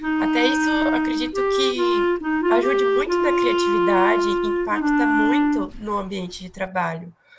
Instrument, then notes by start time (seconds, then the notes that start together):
clarinet
0.00 D#4
1.32 G4
1.75 F4
2.20 D#4
2.42 F4
2.61 G4
3.06 F4
4.70 D#4
4.80 D4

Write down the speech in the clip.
Até isso, acredito que ajude muito na criatividade, impacta muito no ambiente de trabalho